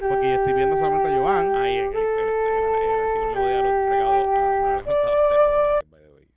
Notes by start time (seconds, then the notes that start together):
0.00 G4
1.93 A4
3.34 G4
4.85 D5